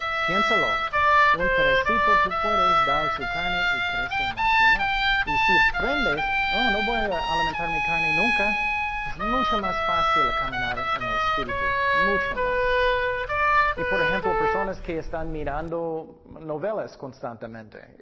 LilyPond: \new Staff \with { instrumentName = "oboe" } { \time 4/4 \tempo 4 = 131 e''2 d''4 c''4 | d''4 e''2 f''4~ | f''4 g''8 a''4 g''4 a''8~ | a''8 f''4 g''2 ais''8~ |
ais''8 gis''2.~ gis''8 | dis''4 e''2 fis''8 e''8 | dis''4 cis''2 b'4~ | b'4 d''4 b'4 a'4 | }